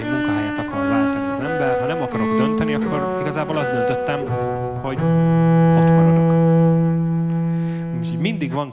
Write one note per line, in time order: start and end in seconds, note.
0.00 0.70 D4
0.70 1.42 C#4
1.42 2.12 B3
2.12 2.83 A3
2.84 3.56 F#3
3.56 4.27 B3
4.28 4.97 B2
4.97 8.54 E3